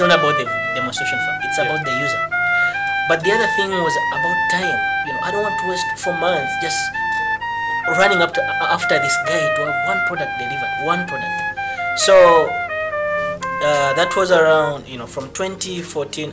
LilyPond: \new Staff \with { instrumentName = "trumpet" } { \time 4/4 \tempo 4 = 130 d''4 e''4 fis''4 g''4 | e''4 f''4 g''4 a''4 | ais''4 a''4 g''4 a''4~ | a''4 g''2 a''4 |
ais''4 f''4 g''4 f''4 | dis''4 f''4 g''2 | gis''4 g''8 f''8 dis''4 f''8 dis''8 | d''4 c''2 ais'4 | }